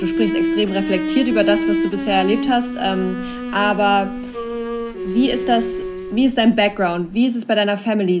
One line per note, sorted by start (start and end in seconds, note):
0.00 0.64 E4
0.67 1.29 D#4
1.29 1.91 E4
1.91 2.55 C#4
2.58 4.33 B3
4.33 4.94 A#3
4.94 6.22 F#3